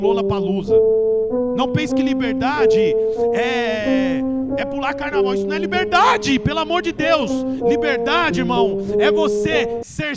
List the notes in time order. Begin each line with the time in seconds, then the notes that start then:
0.00 G3
0.67 A3
1.30 B3
1.89 C4
2.57 A3
3.16 A#3
3.84 C4
4.49 C#4
5.12 G3
5.71 G#3
6.99 C#4
7.27 C4
7.60 A#3
8.29 F3
8.54 G3
8.87 G#3
9.51 A#3